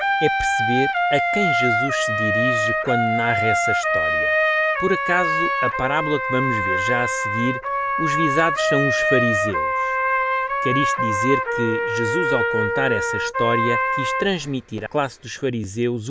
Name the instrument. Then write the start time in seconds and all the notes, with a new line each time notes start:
trumpet
0.00 G5
0.94 F5
1.88 D#5
2.87 F5
3.83 D#5
4.75 C#5
5.72 C5
7.63 C#5
8.55 D#5
9.53 C5
10.48 C#5
10.97 C5
11.45 A#4
13.33 C5